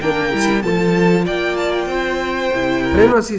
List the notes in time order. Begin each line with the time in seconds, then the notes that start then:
0.00 A#3 D4 A#4 G5
0.30 G3 E4
0.62 F3 F4 A4 A5
1.25 A#3 D5 G5
1.56 A5
1.72 G5
1.86 C4 C5
2.53 C3 E4
2.83 A#4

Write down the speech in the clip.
ne budu sigurni u to. Prenosi